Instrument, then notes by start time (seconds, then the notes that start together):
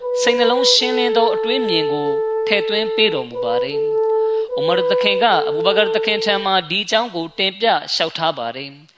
horn
0.00 B4
0.79 A4
3.33 B4
3.70 A4
4.49 B4
5.29 A4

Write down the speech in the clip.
စိတ်နှလုံးရှင်းလင်းသောအတွေးမြင်ကိုထည့်သွင်းပေးတော်မူပါတယ်။အိုမာတခင်ကအဘူဘကာတခင်ထံမှဒီအကြောင်းကိုတင်ပြလျှောက်ထားပါတယ်။